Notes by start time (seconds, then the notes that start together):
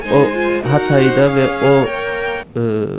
0.00 G#3 D#4 C5 G#5
0.33 F4
0.62 D#4 F#4 A#4 F#5
0.96 C5
1.23 C#4 G#4 C#5 F5
1.84 A#3 A#4 G5